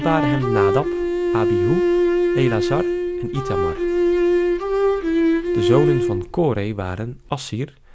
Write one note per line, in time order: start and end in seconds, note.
0.00 0.41 D4
0.41 0.82 G4
0.82 3.34 F4
3.34 3.76 G4
3.76 4.59 F4
4.59 5.01 G4
5.01 5.43 E4
5.43 6.27 F4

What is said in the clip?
baarden hem Nadab, Abihu, Elazar en Itamar. De zonen van Kore waren Assir,